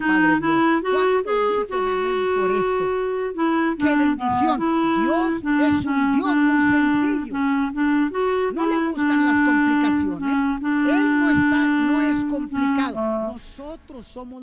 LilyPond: \new Staff \with { instrumentName = "clarinet" } { \time 4/4 \tempo 4 = 144 dis'4 e'4 fis'4 gis'4 | fis'1 | e'4 d'4 b4 e'4~ | e'4 d'4 cis'4 d'4~ |
d'4. cis'4 d'4 fis'8~ | fis'8 e'4 d'2~ d'8~ | d'8 cis'4 d'2~ d'8~ | d'2 cis'4 a4 | }